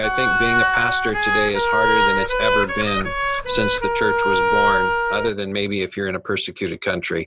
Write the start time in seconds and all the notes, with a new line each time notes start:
0.02 F#4
1.13 G#4
1.54 A#4
2.28 B4
2.68 C#5
2.84 D#5
3.04 C#5
3.45 B4
3.80 A#4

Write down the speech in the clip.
I think being a pastor today is harder than it's ever been since the church was born, other than maybe if you're in a persecuted country.